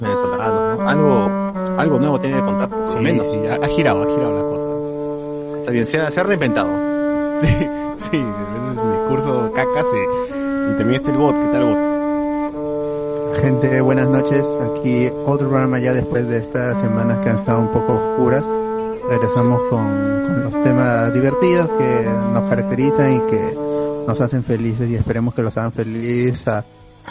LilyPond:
\new Staff \with { instrumentName = "bassoon" } { \time 4/4 \tempo 4 = 79 b8 a8 g4 fis4 g8 a8 | d1~ | d8 d'2 gis4 a8~ | a8 b4 cis'4 d'4.~ |
d'8 d2.~ d8~ | d2 g4 a4~ | a4 b4 cis'4 d'8 cis'8 | b8 a8 g4 a4 d4 | }